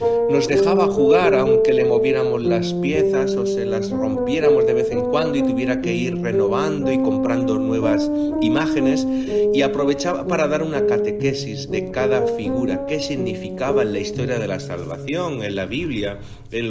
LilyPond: \new Staff \with { instrumentName = "tuba" } { \time 4/4 \tempo 4 = 123 ais4 g4 a8 g8 a4~ | a4 f4 g2 | c'8 b8 a4 b4 c'4 | f4 g4 c'2 |
d'4 dis'4 c'4 gis4 | cis'4 fis4 gis4 cis4 | fis8 gis8 ais8 c'8 cis'4 fis4 | gis4 cis2. | }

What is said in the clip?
nos dejaba jugar aunque le moviéramos las piezas o se las rompiéramos de vez en cuando y tuviera que ir renovando y comprando nuevas imágenes y aprovechaba para dar una catequesis de cada figura, qué significaba en la historia de la salvación, en la Biblia, en